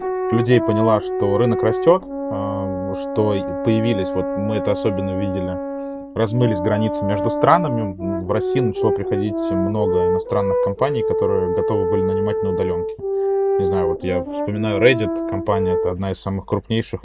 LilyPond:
\new Staff \with { instrumentName = "horn" } { \time 4/4 \tempo 4 = 120 fis'4 e'4 fis'2 | cis'1~ | cis'1~ | cis'8 d'2.~ d'8 |
e'8 fis'4 g'8 fis'8 e'4 a'8~ | a'8 b'4 a'2~ a'8~ | a'2 g'2 | c'8 d'8 e'2 a'4 | }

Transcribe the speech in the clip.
людей поняла, что рынок растет, а, что появились, вот мы это особенно видели, размылись границы между странами. В России начало приходить много иностранных компаний, которые готовы были нанимать на удаленке. Не знаю, вот я вспоминаю Reddit, компания, это одна из самых крупнейших